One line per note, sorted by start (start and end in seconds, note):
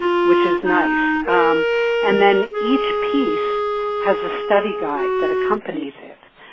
0.00 0.60 F4
0.62 1.24 D#4
1.24 2.48 A#4
2.51 4.94 G#4
4.94 5.56 F#4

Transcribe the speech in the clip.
which is nice, um, and then each piece has a study guide that accompanies it.